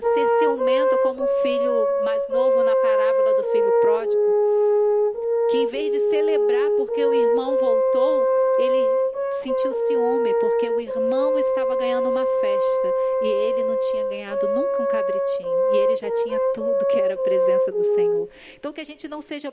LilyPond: \new Staff \with { instrumentName = "horn" } { \time 4/4 \tempo 4 = 105 ais'4 c''4 cis''2 | c''2 ais'4 gis'4~ | gis'4 ais'4 gis'2 | ais'4 c''2. |
cis''8 c''8 ais'2 c''4~ | c''1~ | c''4 cis''2 c''4 | ais'8 c''8 cis''4 c''4 gis'4 | }